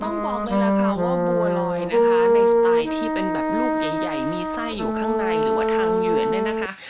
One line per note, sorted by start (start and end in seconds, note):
0.00 0.48 G#3
0.48 0.95 G3
0.95 1.90 F3
1.90 2.84 A#3
2.84 4.74 D#4
4.77 6.66 A3